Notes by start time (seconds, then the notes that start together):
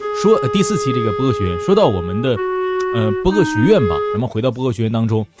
0.00 G#4
2.33 F#4
3.26 D#4
3.74 G#4